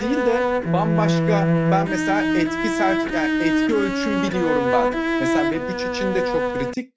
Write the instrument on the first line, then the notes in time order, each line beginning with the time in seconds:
cello
0.00 B3
0.64 E3
1.86 D#4
2.45 E4
3.09 D#4
3.70 C#4
4.32 B3
4.92 E4
5.52 B3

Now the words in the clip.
değil de bambaşka ben mesela etki sert yani etki ölçüm biliyorum ben. Mesela Web3 için de çok kritik.